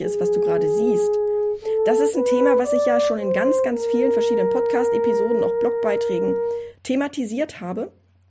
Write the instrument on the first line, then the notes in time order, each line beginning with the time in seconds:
horn
0.00 G#4
1.62 A4
2.13 B4
2.64 D5
3.18 C5
3.72 A#4